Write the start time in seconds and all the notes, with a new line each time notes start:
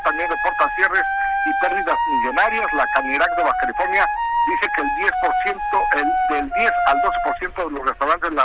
0.00 G#5
0.95 G5
1.87 A#5
2.30 G#5
3.24 F5
3.47 F#5
3.72 G#5
4.15 A#5
4.62 G#5
5.09 F#5
5.56 G#5
5.99 F#5
6.50 F5